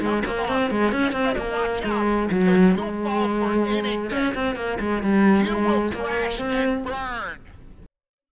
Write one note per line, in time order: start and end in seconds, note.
0.00 0.23 G#3
0.25 0.48 A#3
0.48 0.70 C4
0.70 0.92 G#3
0.92 1.12 C#4
1.12 1.35 C4
1.37 1.82 A#3
1.83 2.29 G#3
2.30 2.75 F#3
2.75 4.11 G#3
4.11 4.33 C#4
4.34 4.55 C4
4.55 4.78 A#3
4.80 5.02 G#3
5.02 5.45 G3
5.45 5.91 G#3
5.94 6.38 A#3
6.38 6.83 C4